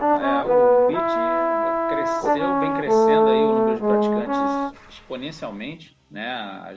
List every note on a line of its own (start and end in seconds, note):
0.00 0.20 D4
0.20 0.44 C#4
0.46 0.93 B3
0.93 2.24 E4
2.25 2.37 D4
2.37 2.84 C#4
2.84 3.79 A3
3.79 4.25 G#3
4.25 4.73 C#4